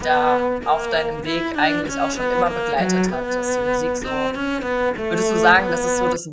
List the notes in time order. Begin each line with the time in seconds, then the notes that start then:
0.00 B3
0.62 A#3
1.24 E4
1.55 D4
1.88 C#4
2.16 B3
2.47 A#3
2.79 F#3
3.09 B3
4.03 C4
4.34 C#4
4.62 B3
4.97 A3
5.56 B3